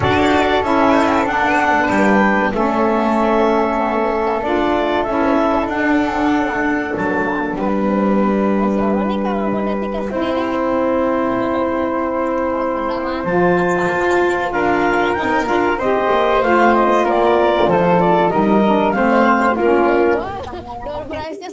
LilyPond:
<<
  \new Staff \with { instrumentName = "clarinet" } { \time 4/4 \tempo 4 = 95 d''4 e''4 fis''4 g''4 | e''2. d''4 | e''4 fis''2 a''4 | g''1~ |
g''1~ | g''4 a''2 f''4 | g''8 f''8 dis''4 f''8 dis''8 d''4 | c''8 d''8 dis''4 f''4 ais'4 | }
  \new Staff \with { instrumentName = "flute" } { \time 4/4 a'2. b'4 | a'1~ | a'1 | b'1 |
c''1~ | c''2. ais'4~ | ais'4 c''2 ais'4 | a'4 ais'4 c''4 f'4 | }
  \new Staff \with { instrumentName = "saxophone" } { \time 4/4 fis'4 e'4 d'2 | cis'2. f'4 | e'4 d'2.~ | d'1 |
e'1~ | e'4 f'2. | dis'8 f'8 g'4 f'2~ | f'4 dis'8 d'8 c'4 cis'4 | }
  \new Staff \with { instrumentName = "double bass" } { \time 4/4 d'4 cis'4 d'4 g4 | a2. d'4 | cis'4 d'2 fis4 | g1 |
c'1~ | c'4 f4 f'4 d'4 | dis'8 d'8 c'8 ais8 a4 ais4 | f4 g4 a4 ais4 | }
>>